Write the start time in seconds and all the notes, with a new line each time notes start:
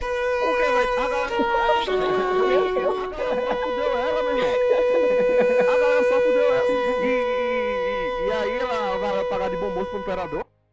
0.01 B4
1.28 A#4
1.87 F#4
3.18 B4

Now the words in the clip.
Porque, velho, a galera só A fudeu nem ela. A galera só fudeu ela, meu irmão. A galera só fudeu ela. E, e, e- e aí ela vai pagar de bom moço pro imperador?